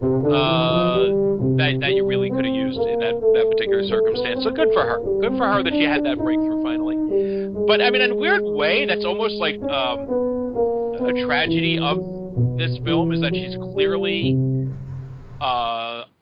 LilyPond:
\new Staff \with { instrumentName = "tuba" } { \time 4/4 \tempo 4 = 131 c8 d8 e8 f8 g4 c4 | g4 c'4 ais4 a4 | g8 a8 b8 c'8 a8 ais8 g8 c'8~ | c'8 d'4 dis'2 g8~ |
g8 gis2.~ gis8~ | gis4 cis'4 b4 ais4 | b4 e4 fis4 b,4 | e4 fis4 g4 c4 | }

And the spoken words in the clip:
uh, that that you really could have used in that that particular circumstance. So good for her. Good for her that she had that breakthrough finally. But I mean, in a weird way, that's almost like um, a tragedy of this film is that she's clearly uh,